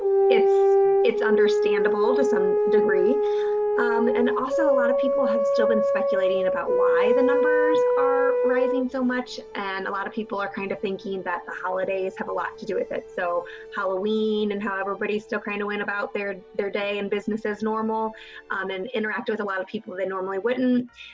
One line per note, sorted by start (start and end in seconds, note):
0.00 1.10 G4
1.10 4.43 G#4
4.47 6.65 C#5
6.65 8.86 B4
8.86 18.86 A4